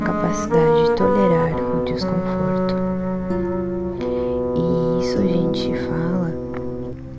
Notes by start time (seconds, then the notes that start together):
0.00 G#3
0.49 A#3
0.97 B3
1.50 B2
1.99 F#3
3.96 B2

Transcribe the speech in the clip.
capacidade de tolerar o desconforto. E isso a gente fala